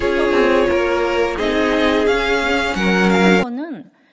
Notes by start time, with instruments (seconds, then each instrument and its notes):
0.00 cello C#4, viola F4, violin G#4 C#5
0.31 cello C4
0.70 cello A#3, violin A#4
1.36 cello C4, viola D#4, violin G#4 D#5
2.06 cello C#4, viola C#4, violin F5
2.75 cello F#3, violin A#4 F#5
3.09 violin F5